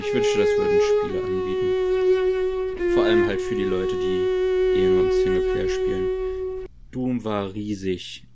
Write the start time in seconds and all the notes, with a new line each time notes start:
0.00 G#4
1.09 F#4
2.77 F4
3.31 F#4